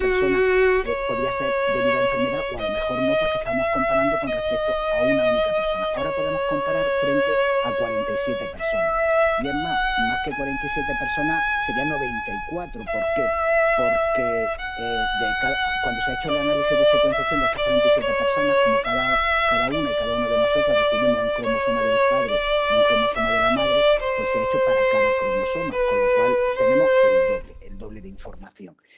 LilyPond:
\new Staff \with { instrumentName = "violin" } { \time 4/4 \tempo 4 = 70 fis'4 cis''2 dis''4 | e''4 dis''2 cis''4~ | cis''2 e''4 fis''4 | gis''2. e''4~ |
e''4 fis''2 d''4 | e''8 d''8 cis''4 e''4 d''4~ | d''4 cis''4 d''4 e''8 d''8 | c''2 b'4 c''4 | }